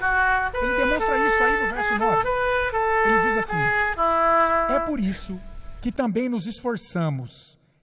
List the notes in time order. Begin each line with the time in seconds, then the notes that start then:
0.00 F#4
0.53 B4
0.99 A4
1.75 G#4
1.99 A4
2.24 B4
2.72 A4
3.48 G#4
3.96 E4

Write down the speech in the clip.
Ele demonstra isso aí no verso 9. Ele diz assim: É por isso que também nos esforçamos,